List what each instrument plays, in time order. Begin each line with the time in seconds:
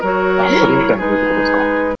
0.00 bassoon F#3, clarinet F#4, oboe A#4, flute C#5
0.48 clarinet E4
0.97 bassoon G#3, clarinet D#4, oboe G#4, flute B4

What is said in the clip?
あ、鳥みたいにするってことですか？